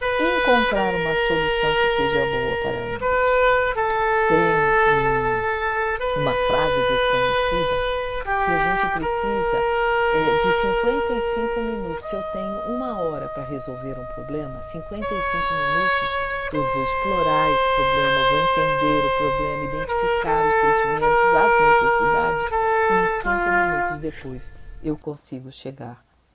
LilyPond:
\new Staff \with { instrumentName = "oboe" } { \time 4/4 \tempo 4 = 80 b'4 ais'2. | b'4 a'2. | b'2. g'4 | ais'1 |
dis''1 | cis''2 c''2~ | c''2~ c''8 ais'8 a'4 | ais'2 a'4 f'4 | }